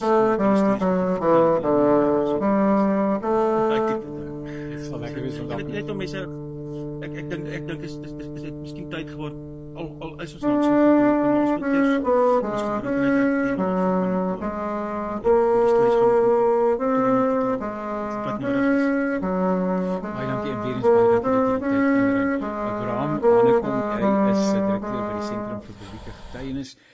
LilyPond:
\new Staff \with { instrumentName = "bassoon" } { \time 4/4 \tempo 4 = 75 a8 g8 fis8 e8 d4 g4 | a4 d2.~ | d1~ | d4 d'4. cis'8 b8 gis8 |
cis'4 fis4 gis4 ais4~ | ais4 c'4 gis4 cis'4 | fis4 gis4 ais8 c'8 cis'4 | gis4 ais8 gis8 g4 gis4 | }